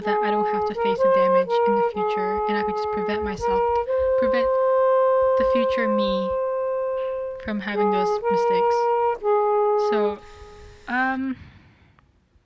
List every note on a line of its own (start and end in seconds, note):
0.00 0.73 G#4
0.74 0.97 A#4
0.97 1.44 C5
1.44 1.91 A#4
1.91 3.37 G#4
3.38 3.86 A#4
3.86 7.72 C5
7.72 8.20 G#4
8.21 9.18 A#4
9.21 10.17 G#4